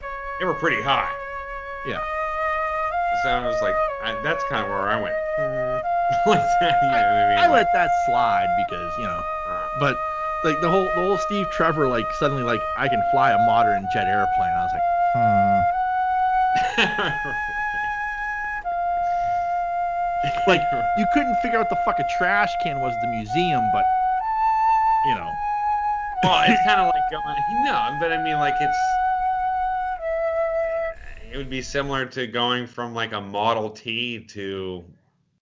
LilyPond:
\new Staff \with { instrumentName = "flute" } { \time 4/4 \tempo 4 = 62 cis''2 dis''4 f''8 dis''8 | cis''4 dis''4 f''2~ | f''4 dis''2.~ | dis''4~ dis''16 f''4 fis''4 f''8.~ |
f''16 fis''4 gis''2 f''8.~ | f''1 | fis''4 a''4 gis''4 fis''4 | gis''4 fis''2 e''4 | }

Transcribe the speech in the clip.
They were pretty high. yeah. So I was like, I, that's kind of where I went. Hmm. like that, you know what I mean? I Like, let that slide because you know, uh, but like the whole the whole Steve Trevor like suddenly like I can fly a modern jet airplane. I was like, hmm. right. Like you couldn't figure out the fuck a trash can was at the museum, but you know, well, it's kind of like going, no, but I mean, like it's, uh, it would be similar to going from like a Model T to